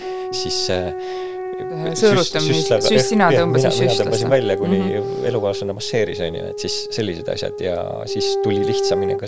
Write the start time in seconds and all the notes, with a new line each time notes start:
0.00 F#4
2.31 G4
5.76 G#4
8.05 G4